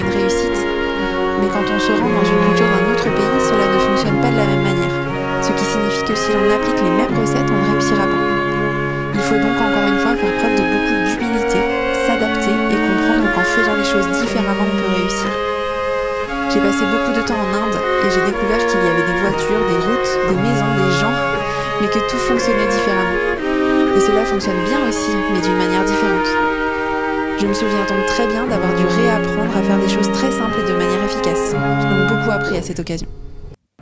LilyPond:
<<
  \new Staff \with { instrumentName = "oboe" } { \time 4/4 \tempo 4 = 59 ais'4. c''8 cis''4 dis''4 | f''4 dis''2 cis''4~ | cis''4 f''4 gis''4 fis''4~ | fis''4 f''4 dis''2 |
f''4 dis''4 cis''4 dis''4 | f''4 dis''4 cis''4 dis''4 | c''8 cis''8 ais'2 c''4 | cis''4 dis''2 f''4 | }
  \new Staff \with { instrumentName = "violin" } { \time 4/4 f'4 fis'4 gis'4 fis'4 | f'4 ais'4 gis'8 dis'8 f'4~ | f'4 gis'2 ais'8 c''8 | cis''2. c''4 |
cis''4 c''4 ais'4. c''8 | cis''4. c''4 ais'16 gis'16 g'4 | dis'1 | gis'4 ais'4 gis'2 | }
  \new Staff \with { instrumentName = "cello" } { \time 4/4 cis'4. dis'8 gis8 ais8 c'4 | cis'2 c'4 gis4~ | gis4 cis'4 dis'4 cis'4~ | cis'8 dis'8 f'8 cis'8 ais'4 gis'4~ |
gis'4. fis'8 f'4 fis'4 | gis'4.~ gis'16 fis'16 f'4 dis'8 g'8 | gis'4. g'16 f'16 g'4 gis'4 | cis'2 c'4 gis4 | }
  \new Staff \with { instrumentName = "double bass" } { \time 4/4 ais8 gis8 fis4 f4 dis4 | cis4 fis4 gis4 cis4~ | cis4 cis'4 c'4 ais4 | a4 gis4 g4 gis4 |
cis'4 gis4 ais4 dis4 | cis4 gis4 ais4 c'4 | gis4 dis'2 gis4 | f4 g4 gis4 cis4 | }
>>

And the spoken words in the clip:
une réussite, mais quand on se rend dans une culture d'un autre pays, cela ne fonctionne pas de la même manière. Ce qui signifie que si l'on applique les mêmes recettes, on ne réussira pas. Il faut donc encore une fois faire preuve de beaucoup d'humilité, s'adapter et comprendre qu'en faisant les choses différemment, on peut réussir. J'ai passé beaucoup de temps en Inde et j'ai découvert qu'il y avait des voitures, des routes, des maisons, des gens, mais que tout fonctionnait différemment. Et cela fonctionne bien aussi, mais d'une manière différente. Je me souviens donc très bien d'avoir dû réapprendre à faire des choses très simples et de manière efficace. J'ai donc beaucoup appris à cette occasion.